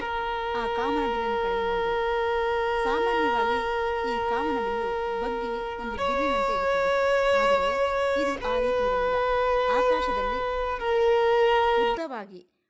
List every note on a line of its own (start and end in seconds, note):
0.00 5.97 A#4
5.97 8.37 C#5
8.41 10.78 B4
10.78 11.97 A#4